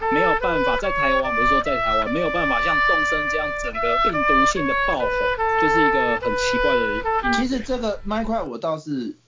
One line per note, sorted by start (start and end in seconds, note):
0.00 0.40 A4
0.40 0.82 B4
0.82 1.23 C#5
1.23 1.64 D5
1.64 2.05 E5
2.06 3.71 D5
3.74 4.12 E5
4.12 4.54 D5
4.55 4.96 C#5
4.98 5.37 B4
5.37 6.20 A4
6.21 7.04 B4
7.04 7.22 A4
7.22 7.43 G4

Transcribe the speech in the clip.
没有办法在台湾？我是说在台湾没有办法像动森这样整个病毒性的爆红，就是一个很奇怪的。其实这个 m i c r a f t 我倒是。